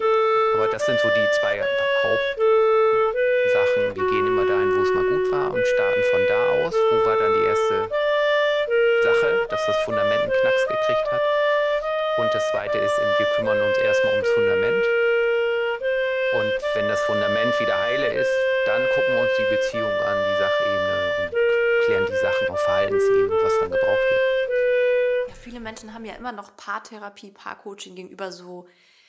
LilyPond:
\new Staff \with { instrumentName = "clarinet" } { \time 4/4 \tempo 4 = 76 a'4 d''4 cis''4 a'4 | b'4 fis'2 b'4~ | b'8 a'4. d''4 ais'4 | dis''8 d''8 c''8 dis''8 d''4 dis''4 |
d''4 c''4 ais'2 | c''4 d''2 c''4~ | c''4 d''2 ais'4 | c''8 d''8 g'8 a'8 c''4 b'4 | }